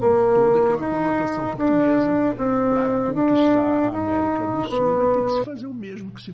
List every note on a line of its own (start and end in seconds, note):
0.00 0.78 A#3
0.79 1.57 D#4
1.57 2.35 D4
2.37 3.14 C4
3.14 3.92 D4
3.92 4.69 D#4
4.69 5.44 B3